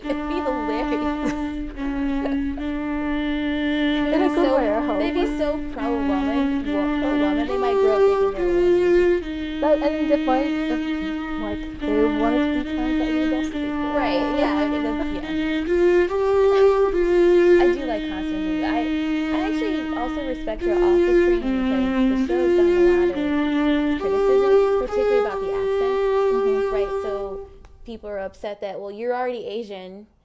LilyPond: \new Staff \with { instrumentName = "viola" } { \time 4/4 \tempo 4 = 70 d'2 cis'4 d'4~ | d'2~ d'8. cis'4 d'16~ | d'8. g'4 f'4 dis'4~ dis'16~ | dis'4.~ dis'16 d'4 dis'4 d'16~ |
d'4.~ d'16 dis'8 f'8 g'4 f'16~ | f'8. dis'2.~ dis'16 | f'4 c'4 f'4 d'4 | g'4 gis'8 g'2~ g'8 | }